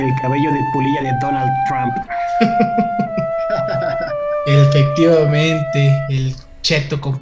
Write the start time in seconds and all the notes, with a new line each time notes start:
0.00 A5
1.03 G5
2.07 F5
3.06 E5
4.08 D5
5.09 E5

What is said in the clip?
el cabello de pulilla de Donald Trump. Efectivamente, el cheto con